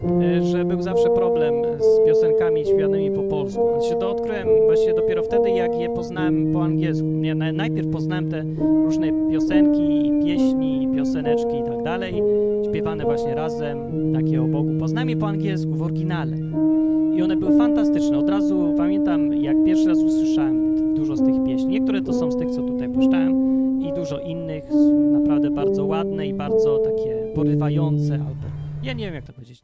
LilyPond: \new Staff \with { instrumentName = "tuba" } { \time 4/4 \tempo 4 = 68 f4 ais4 a4 g4 | ais4 a4 ais4 dis4~ | dis4.~ dis16 dis'4 d'4 c'16~ | c'8. ais4 gis4 ais4 dis16~ |
dis2~ dis8. dis'4 d'16~ | d'2 dis'2 | c'4 b4 c'4 cis'4 | d'4 g4 a4 d4 | }